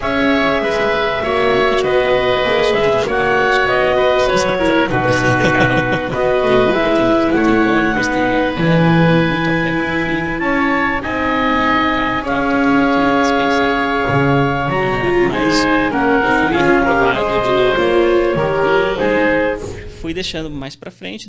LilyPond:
<<
  \new Staff \with { instrumentName = "clarinet" } { \time 4/4 \tempo 4 = 98 e''2. dis''4~ | dis''8 e''8 fis''4 dis''4 cis''4 | b'2 dis''4 e''4 | fis''2 gis''2~ |
gis''4 a''4 gis''2 | f''1 | ais''4 gis''4 fis''4 f''4 | dis''4 cis''2 c''4 | }
  \new Staff \with { instrumentName = "oboe" } { \time 4/4 cis''4 b'4 cis''4 b'4~ | b'4 cis''4. b'4 ais'8 | fis'2 b'2 | cis''4 b'2.~ |
b'4 cis''4 dis''2 | cis''1~ | cis''4 c''4 ais'4 gis'8 ais'8 | c''2 ais'4 gis'4 | }
  \new Staff \with { instrumentName = "viola" } { \time 4/4 gis'2 fis'2 | gis'4 fis'2~ fis'8 e'8 | dis'2 fis'4 e'4~ | e'4 dis'4 e'2~ |
e'2 dis'2 | gis'1 | fis'8 f'8 dis'4 cis'8 dis'8 f'8 g'8 | gis'8 fis'8 f'4 g'4 dis'4 | }
  \new Staff \with { instrumentName = "double bass" } { \time 4/4 cis'4 gis4 ais4 b4 | ais8 gis8 ais4 b4 fis4 | b,2 b8 a8 gis4 | a4 b4 e2 |
e'4 cis'4 c'2 | cis'2. cis4 | fis4 gis4 ais8 c'8 cis'4 | gis4 ais4 dis4 gis4 | }
>>